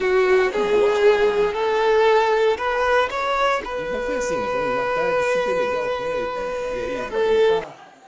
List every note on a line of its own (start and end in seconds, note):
0.00 0.51 F#4
0.52 1.53 G#4
1.53 2.57 A4
2.57 3.09 B4
3.10 3.62 C#5
3.64 7.10 B4
7.10 7.62 A4